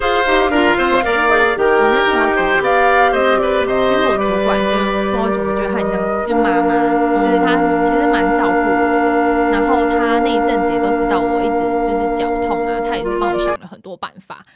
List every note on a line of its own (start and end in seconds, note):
0.00 0.26 F4
0.00 0.24 G#4
0.00 0.51 C5
0.00 1.57 F5
0.26 0.49 D#4
0.26 0.52 G4
0.49 0.75 D4
0.49 1.02 F4
0.49 0.77 A#4
0.77 1.04 C4
0.77 1.03 C5
1.02 1.56 A#3
1.02 1.28 A#4
1.02 1.57 D5
1.29 1.55 G#4
1.55 2.05 D#3
1.55 6.24 G4
1.55 2.36 A#4
1.55 2.62 G5
2.05 2.57 D#4
2.36 2.62 C5
2.60 3.12 B3
2.60 3.11 D5
2.60 3.13 F5
3.11 3.64 C4
3.11 3.37 C5
3.11 3.39 D#5
3.39 3.67 B4
3.39 3.65 D5
3.64 4.15 C3
3.64 4.19 C5
3.64 4.18 D#5
4.15 6.24 G3
4.15 5.22 B4
4.15 5.74 D5
5.22 13.43 A#4
5.75 6.27 D#5
6.27 13.56 A#3
6.27 13.02 D4
6.27 13.05 F5
13.02 13.54 F4
13.02 13.18 D5
13.20 13.32 F5
13.32 13.56 D5
13.45 13.56 G#4